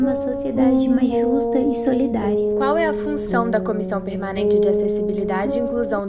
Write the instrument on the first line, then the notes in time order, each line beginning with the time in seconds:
tuba
0.00 C#4
0.55 C4
1.09 A#3
2.20 G#3
3.28 F#3
4.34 G#3
5.43 C#4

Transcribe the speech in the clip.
uma sociedade mais justa e solidária. Qual é a função da Comissão Permanente de Acessibilidade e Inclusão